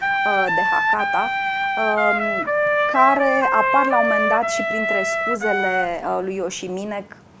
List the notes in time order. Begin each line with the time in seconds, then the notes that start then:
0.00 G5
0.47 A5
0.98 G5
1.96 F5
2.19 E5
2.46 D5
2.94 E5
3.19 D5
3.41 C5
3.90 D5
4.41 E5
5.40 F#5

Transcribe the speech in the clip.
uh, de Hakata, uh, care apar la un moment dat și printre scuzele uh, lui Yoshimine